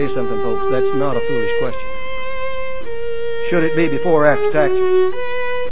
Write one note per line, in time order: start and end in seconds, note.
0.00 1.11 G4
1.11 1.69 A#4
1.70 2.84 C5
2.85 4.25 A#4
4.25 4.53 G#4
4.56 5.12 F#4
5.12 5.69 B4